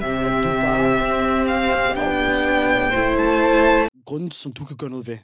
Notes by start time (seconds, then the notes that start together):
0.00 C3 C4 G4 E5
1.00 C4
1.47 F5
1.95 B3 D4 G5
2.89 A3 E4 C5
3.17 A5